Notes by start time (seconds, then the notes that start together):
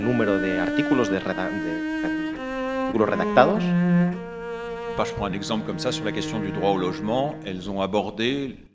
0.00 D4
1.17 D#4
2.36 C4
2.95 G#3
3.54 F3
4.12 A#3
5.29 D#3